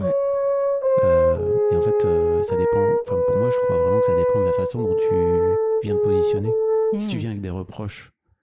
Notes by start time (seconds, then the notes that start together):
0.00 C#5
0.81 C5
1.35 G#4
2.48 A#4
3.06 B4
4.75 A4
5.85 G#4
6.44 A4